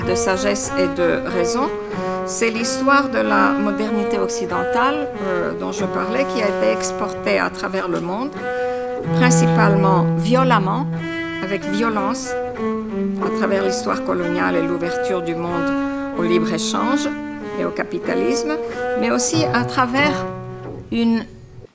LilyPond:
\new Staff \with { instrumentName = "double bass" } { \time 4/4 \tempo 4 = 93 ais8 c'8 cis'8 c'8 ais8 gis8 fis4 | c'4 cis'4 ais4 b4 | gis4 fis2.~ | fis4 b4 e2~ |
e4 e'4 d'8 c'8 b8 a8 | g8 a8 b8 c'8 d'8 cis'8 b4 | cis'4 a4 d'4 gis4 | ais4 b4 b,4 fis4 | }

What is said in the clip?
de sagesse et de raison, c'est l'histoire de la modernité occidentale euh, dont je parlais, qui a été exportée à travers le monde, principalement violemment, avec violence, à travers l'histoire coloniale et l'ouverture du monde au libre-échange et au capitalisme, mais aussi à travers une